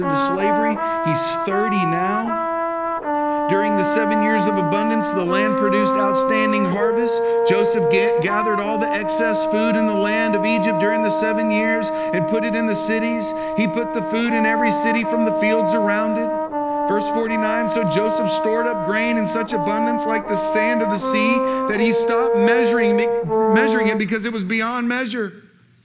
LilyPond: \new Staff \with { instrumentName = "trombone" } { \time 4/4 \tempo 4 = 80 cis'8 d'8 e'4 fis'4 e'4 | d'2. c'4~ | c'4 ais2 f'8 d'8 | dis'1~ |
dis'2. d'4 | dis'2 d'4 dis'4~ | dis'2 d'4 dis'4 | c'4 ais2 a4 | }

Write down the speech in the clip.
into slavery, he's 30 now. During the seven years of abundance, the land produced outstanding harvests. Joseph gathered all the excess food in the land of Egypt during the seven years and put it in the cities. He put the food in every city from the fields around it. Verse 49 So Joseph stored up grain in such abundance, like the sand of the sea, that he stopped measuring, measuring it because it was beyond measure.